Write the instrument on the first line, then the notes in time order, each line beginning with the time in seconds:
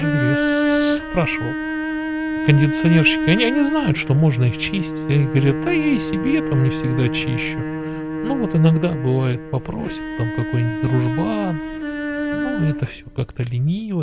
cello
0.00 D4
0.98 D#4
3.94 D#3
9.86 D#4
11.81 D4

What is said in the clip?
же говорю, я спрашивал. Кондиционерщики, они, они знают, что можно их чистить. Они говорят, да я и себе там не всегда чищу. Ну вот иногда бывает попросят там какой-нибудь дружбан. Ну это все как-то лениво